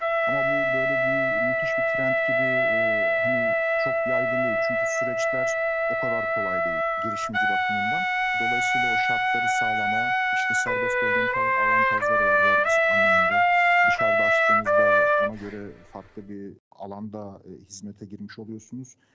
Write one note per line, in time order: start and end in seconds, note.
0.00 7.33 E5
7.33 10.66 F#5
10.66 11.32 B4
11.32 11.99 C5
12.01 12.64 D5
12.64 13.30 E5
13.30 13.97 F5
13.97 14.64 E5
14.65 15.32 D5